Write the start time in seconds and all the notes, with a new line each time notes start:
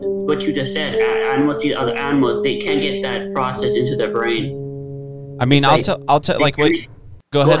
0.00 G3
0.91 A3
1.78 A#3
2.20 G#3
2.64 G3
3.55 G#3
4.38 C#3